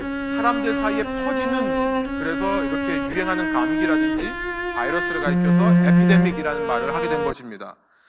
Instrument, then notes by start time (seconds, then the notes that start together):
cello
0.00 C#4
1.03 C4
2.05 C#4
3.13 D#4
4.21 F4
5.25 F3
6.29 A#3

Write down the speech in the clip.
사람들 사이에 퍼지는 그래서 이렇게 유행하는 감기라든지 바이러스를 가리켜서 epidemic이라는 말을 하게 된 것입니다.